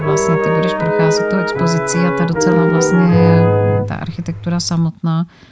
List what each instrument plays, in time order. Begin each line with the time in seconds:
0.00 tuba G3, trombone E4, horn A#4, trumpet C#5
0.39 trombone D#4
0.76 tuba G#3, horn G#4, trumpet B4
1.16 trumpet A#4
1.54 tuba C#3, trombone E4, trumpet B4
1.92 trombone C#4
2.32 tuba D#3, trombone A#3, horn G4, trumpet A#4
2.71 trombone B3
2.91 trombone C#4
3.07 tuba G#2, trombone B3, horn D#4, trumpet G#4